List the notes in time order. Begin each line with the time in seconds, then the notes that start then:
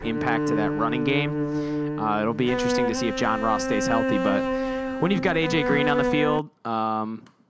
0.02 D3
2.47 B3
2.94 C4
5.41 B3